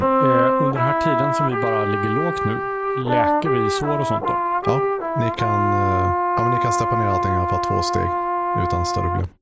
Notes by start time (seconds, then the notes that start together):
0.00 C4
0.75 E4
1.51 G4
3.07 D4
3.44 G4
3.83 E4
4.24 F4
4.63 G4
5.00 E4
5.38 F4